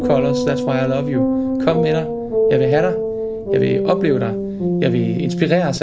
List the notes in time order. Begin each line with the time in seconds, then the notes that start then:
0.00 B3
1.12 C4
1.72 A#3
2.30 A3
3.45 G3
4.58 F3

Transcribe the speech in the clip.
colors, that's why I love you. Kom med dig. Jeg vil have dig. Jeg vil opleve dig. Jeg vil inspireres